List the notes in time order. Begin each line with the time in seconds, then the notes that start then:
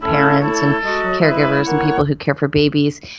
0.00 A2 C#4 E4 A4
0.38 A3 E4 A4 C#5
0.82 G#3 F#4 D#5
1.03 F#3
1.20 G#3 E4 B4 E5
1.64 A#3 C#5 F#5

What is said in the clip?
parents and caregivers and people who care for babies